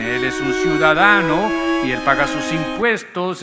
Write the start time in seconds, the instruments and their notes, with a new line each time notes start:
0.00 cello D#4, viola F#4, violin F#4 F#5
0.94 cello E4, viola E4, violin B4 G#5
1.41 violin C#5
1.87 cello C4, viola D#4, violin D#5